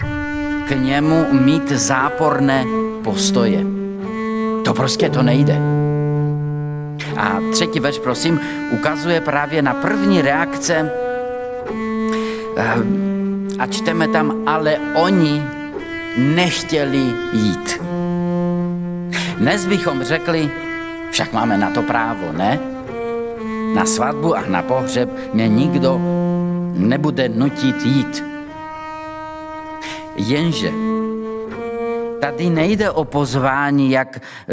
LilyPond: \new Staff \with { instrumentName = "double bass" } { \time 4/4 \tempo 4 = 59 d'4 cis'4 b8 a8 g4 | a4 d2 a4 | d'4. cis'4 b4 a8~ | a8 g4 a4 d'4 e'8~ |
e'8 f'4 f4. f'4 | e'4 d'4 c'8 ais8 a4 | c'4 f2 d'4 | dis'2 a4 ais4 | }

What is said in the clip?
k němu mít záporné postoje. To prostě to nejde. A třetí verš, prosím, ukazuje právě na první reakce eh, a čteme tam, ale oni nechtěli jít. Dnes bychom řekli, však máme na to právo, ne? Na svatbu a na pohřeb mě nikdo nebude nutit jít. Jenže Tady nejde o pozvání, jak e,